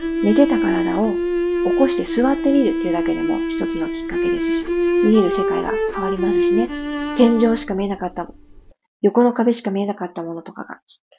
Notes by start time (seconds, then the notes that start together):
0.00 E4
1.03 F4
2.07 E4
4.13 F4
4.37 E4
4.67 F4
5.13 G4
5.67 A4
5.93 G4
6.17 F4
6.68 D4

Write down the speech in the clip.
寝てた体を起こして座ってみるっていうだけでも一つのきっかけですし、見える世界が変わりますしね。天井しか見えなかった、横の壁しか見えなかったものとかが